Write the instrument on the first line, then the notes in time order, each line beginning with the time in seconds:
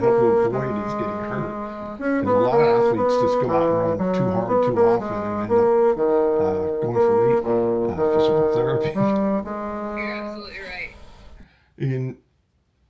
bassoon
0.00 A#3
0.51 G#3
1.99 C#4
2.24 B3
2.50 A#3
2.95 B3
3.46 E3
3.98 F#3
4.46 B3
4.75 A#3
4.98 G#3
5.48 A#3
5.95 D#3
6.93 A#3
7.43 A#2
7.96 D#3
8.93 G3
9.44 G#3